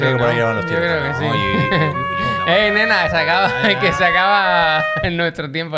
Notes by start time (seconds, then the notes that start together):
0.00 A#4
1.29 C5
1.92 C#5
2.51 D#5
3.18 B4
3.78 C#5
4.42 D#5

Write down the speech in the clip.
Creo que por ahí van los Yo tiros. creo que sí. No, y- y- y una Ey, nena, se acaba, que se acaba en nuestro tiempo